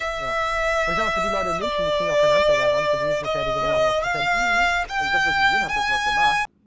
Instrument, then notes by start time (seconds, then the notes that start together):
violin
0.00 E5
1.61 D5
3.24 D#5
4.03 F5
4.88 G5
5.68 G#5